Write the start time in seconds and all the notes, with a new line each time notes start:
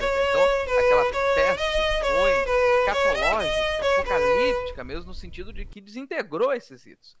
0.00 C#5
0.66 B4
1.13 C#5
1.57 D#5
2.02 C#5
2.45 B4
2.92 C#5
3.15 D#5
3.22 E5
3.39 D#5
3.81 C#5
4.05 B4